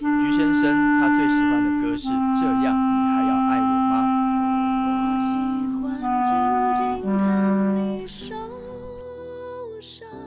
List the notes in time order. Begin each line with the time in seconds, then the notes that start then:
0.00 D4
2.00 C4
5.99 B3
6.99 G3